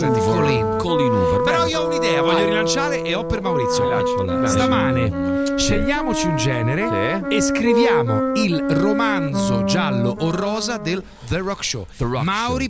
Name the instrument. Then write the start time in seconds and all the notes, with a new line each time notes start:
bassoon
0.00 A3
0.85 B3
1.71 E3
3.41 B3
4.25 C4
5.09 C#4
5.93 D#4
6.78 E4
7.20 C#4
7.63 A#3
8.04 C4
8.49 C#4
9.31 G3
10.14 G#3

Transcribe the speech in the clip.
Senti, Hoover. Colin. Colleen Hoover. Però Bene. io ho un'idea, voglio Vai. rilanciare e ho per Maurizio. Lanciola. Dai. Stamane scegliamoci un genere Sì. e scriviamo il romanzo giallo o rosa del The Rock Show. The Rock Mauri Show.